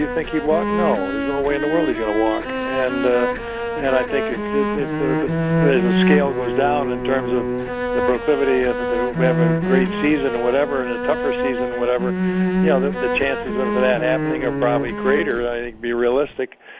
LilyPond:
\new Staff \with { instrumentName = "cello" } { \time 4/4 \tempo 4 = 125 b8 ais8 gis4 cis'4 dis'4 | e'4 c'4 cis'8 b8 ais4 | b8 a8 gis4 dis4 e4 | fis4 b,2. |
b4 ais4 b4 e4 | fis8 gis8 ais4 b2~ | b4 fis2 b8 ais8 | gis4 dis4 cis4 gis4 | }